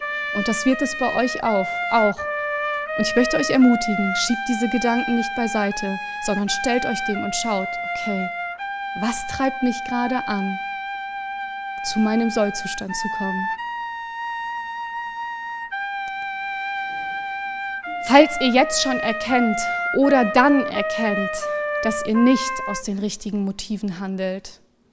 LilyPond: \new Staff \with { instrumentName = "trumpet" } { \time 4/4 \tempo 4 = 84 d''4 dis''4 f''4 d''4 | dis''4 f''4 g''2 | gis''4 g''4 f''2 | g''1~ |
g''2 a''4 ais''4~ | ais''2 g''2~ | g''4 f''4 dis''4 f''4 | dis''8 d''8 dis''4 d''4 c''4 | }